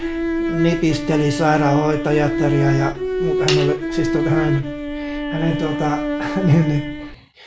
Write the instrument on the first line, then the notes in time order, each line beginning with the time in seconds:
viola
0.00 E4
0.87 D4
2.09 E4
2.95 F#4
3.79 E4
4.62 D4